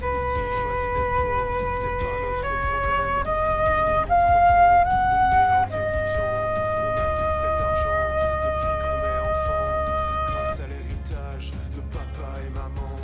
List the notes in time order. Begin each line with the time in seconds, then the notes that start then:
0.01 B4
2.43 C#5
3.24 D#5
4.08 F5
4.84 F#5
5.69 D#5